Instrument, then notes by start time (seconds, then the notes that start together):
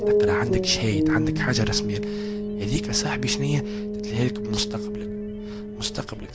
tuba
0.00 G#3
0.48 F#3
0.91 D#3
1.34 G#3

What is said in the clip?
تقرأ عندك شهادة عندك حاجة رسمية. هذيك صاحبي شنية تتلهي لك بمستقبلك. مستقبلك